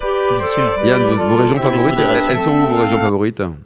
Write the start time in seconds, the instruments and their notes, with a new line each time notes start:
0.00 bassoon G4, clarinet G4, flute B4, violin D5
0.38 clarinet A4, flute C5
0.75 bassoon G3, clarinet G4, flute B4
1.16 clarinet F4, flute A4
1.55 bassoon C4, clarinet E4, flute G4, violin E5
1.93 bassoon B3, clarinet D4
2.32 bassoon A3, clarinet C4, flute A4
2.75 violin F5